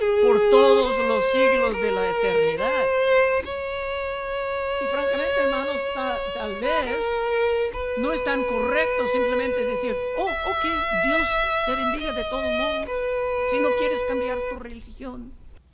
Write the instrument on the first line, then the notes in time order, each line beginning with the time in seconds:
violin
0.00 G#4
0.84 C5
1.72 A#4
2.57 C5
3.44 C#5
6.62 B4
6.85 A#4
7.73 B4
10.25 E5
12.00 D#5
12.86 B4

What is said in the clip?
por todos los siglos de la eternidad. Y francamente, hermanos, tal vez no es tan correcto simplemente decir, oh, ok, Dios te bendiga de todos modos, si no quieres cambiar tu religión.